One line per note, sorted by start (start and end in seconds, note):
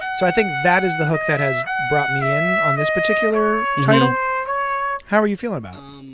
0.00 1.11 F#5
1.13 1.36 D#5
1.36 1.64 E5
1.66 2.21 F#5
2.21 2.76 E5
2.77 3.32 D#5
3.33 3.89 C#5
3.91 4.46 C5
4.46 5.01 C#5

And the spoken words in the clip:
So I think that is the hook that has brought me in on this particular title. How are you feeling about it?